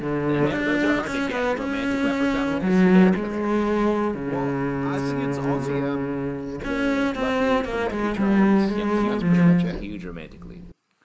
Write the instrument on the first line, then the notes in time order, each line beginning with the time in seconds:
cello
0.00 D3
0.51 D4
1.07 C#4
1.31 B3
1.57 C#4
2.61 F#3
3.15 G#3
4.14 C#3
6.64 C#4
7.14 C4
7.64 A#3
7.90 G#3
8.17 G3
8.68 G#3
9.20 F3